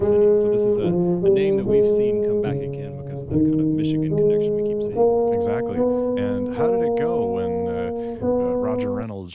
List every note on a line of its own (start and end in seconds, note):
0.00 0.80 G#3
0.83 1.22 F3
1.22 1.63 G3
1.66 2.45 G#3
2.45 3.27 C#3
3.31 4.09 D#3
4.09 4.92 G#3
4.95 5.75 A#3
5.75 6.56 B3
6.56 8.20 A#3
8.21 9.03 B3